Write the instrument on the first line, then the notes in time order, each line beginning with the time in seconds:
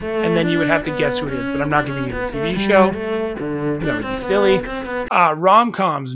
cello
0.00 A3
0.41 D4
0.85 B3
1.28 C#4
1.73 D4
1.87 C#4
2.12 B3
2.32 A3
2.55 G3
2.93 A3
3.39 D3
3.83 D4
4.02 C4
4.21 B3
4.65 C4
4.85 B3